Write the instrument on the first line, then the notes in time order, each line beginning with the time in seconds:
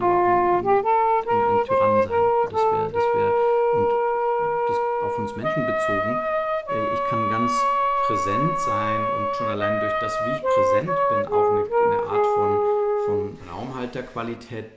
saxophone
0.00 F4
0.62 G4
0.82 A4
1.25 A#4
1.67 C5
2.07 A#4
2.51 A4
2.92 A#4
5.42 D#5
6.65 C#5
9.58 D#5
10.41 C5
10.84 C#5
11.26 G#4
11.67 A#4
12.09 G#4